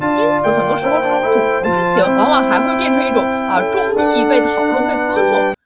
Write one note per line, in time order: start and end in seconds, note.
0.00 0.40 D4
0.00 0.81 F4
0.00 0.82 D5
0.00 0.40 A5
0.43 1.24 A#3
0.43 1.63 G5
0.82 1.03 E4
0.82 3.54 C5
1.03 1.22 D4
1.22 1.64 A3
1.22 1.62 E4
1.63 2.05 F3
1.63 2.04 F4
1.63 2.03 A5
2.03 3.53 C4
2.03 3.95 E4
2.03 3.94 G5
3.53 3.93 C#4
3.53 4.75 A4
3.95 4.74 D4
3.95 5.54 D4
3.95 5.16 F#5
4.74 5.14 B3
4.74 5.54 B4
5.16 5.54 G3
5.16 5.54 G5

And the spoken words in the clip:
因此，很多时候这种主仆之情，往往还会变成一种啊忠义被讨论、被歌颂。